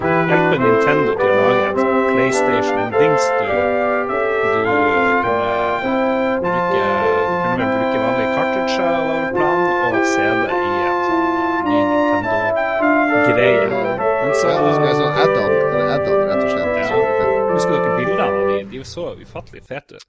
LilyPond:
<<
  \new Staff \with { instrumentName = "trumpet" } { \time 4/4 \tempo 4 = 103 b'4 c''4 d''4 e''4~ | e''8 f''16 g''16 f''2 e''4 | f''4 g''2 a''4~ | a''4 g''2. |
a''4 g''4 a''2 | ais''4 a''8 g''8 f''4 e''8 f''16 g''16 | e''4 d''2. | e''2 d''2 | }
  \new Staff \with { instrumentName = "horn" } { \time 4/4 g'8 fis'8 e'8 fis'8 g'2~ | g'4 c''4 d''4 a'4~ | a'4 d''4 c''2~ | c''1~ |
c''1 | d''4 e''4. d''4 cis''16 b'16 | cis''4 a'4 b'8 c''8 d''4~ | d''4 c''2 b'4 | }
  \new Staff \with { instrumentName = "trombone" } { \time 4/4 e'8 d'8 c'4 b4 c'4 | d'4 a'4 g'2 | f'2 e'4 f'4~ | f'4 e'2. |
f'4 g'4 f'2~ | f'4 e'4 f'8 a'8 ais'8 e'8 | a'8 g'8 fis'4 g'2~ | g'8 e'8 a'2 g'4 | }
  \new Staff \with { instrumentName = "tuba" } { \time 4/4 e4 a4 g4 c'4 | b4 a4 b4 cis'4 | d'8 c'8 ais4 c'4 f8 g8 | a8 f8 c'2. |
f'4 e'4 f'4 e'4 | d'4 cis'4 d'4 g4 | a4 d4 g8 a8 b8 g8 | c'8 b8 a8 g8 f4 g4 | }
>>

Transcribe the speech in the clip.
hjelpe Nintendo til å lage en sånn PlayStation, en dings du du kunne bruke Du kunne vel bruke vanlige cartridger, var vel planen, og CD i en sånn uh, ny Nintendo-greie. Mm. Men så ja, Skal jeg sånn add-on, en add-on, rett og slett, til ja. Super Nintendo. Husker dere bildene av de? De så ufattelig fete ut.